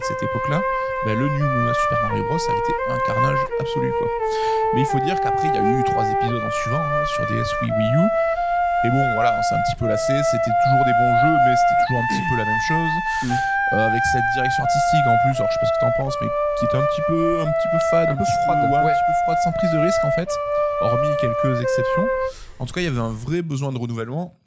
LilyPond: \new Staff \with { instrumentName = "flute" } { \time 4/4 \tempo 4 = 86 c''2 d''4 ais'4 | c''4 ais'4 a'4 g'4~ | g'4 d''2 e''4 | f''2 e''4 f''4~ |
f''4 a''2 g''4~ | g''4 f''4 e''4 d''4~ | d''4 e''4 f''2 | e''4 d''2 c''4 | }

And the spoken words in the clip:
de cette époque-là, ben, le New Super Mario Bros avait été un carnage absolu quoi. Mais il faut dire qu'après il y a eu trois épisodes en suivant hein, sur DS, Wii, Wii U. Et bon, voilà, on s'est un petit peu lassé. C'était toujours des bons jeux, mais c'était toujours un petit peu la même chose. Mm. Euh, avec cette direction artistique en plus. Alors je sais pas ce que t'en penses, mais qui était un petit peu, un petit peu fade, Un peu petit froide, ouais, ouais. un petit peu froide, sans prise de risque en fait. Hormis quelques exceptions. En tout cas, il y avait un vrai besoin de renouvellement.